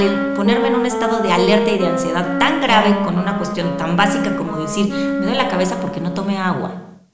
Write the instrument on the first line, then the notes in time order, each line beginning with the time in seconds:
bassoon
0.01 C#4
0.44 A#3
0.88 A3
1.34 A#3
1.77 C4
2.20 C#4
2.67 G3
3.14 G#3
3.58 C#3
3.98 C#4
4.45 G#3
4.87 C#4
5.35 C#3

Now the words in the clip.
ponerme en un estado de alerta y de ansiedad tan grave con una cuestión tan básica como decir, me duele la cabeza porque no tomé agua.